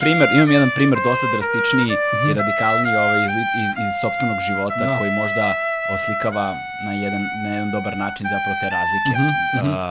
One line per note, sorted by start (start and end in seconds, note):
0.00 0.46 F5
0.46 0.93 D5
0.94 1.40 C5
1.40 1.87 A#4
1.89 2.35 D5
2.37 2.84 E5
2.84 3.27 F5
3.27 3.74 G5
3.75 4.69 F5
4.69 6.31 E5
6.31 8.19 F#5
8.23 8.70 G5
8.71 9.14 A5
9.14 9.61 G5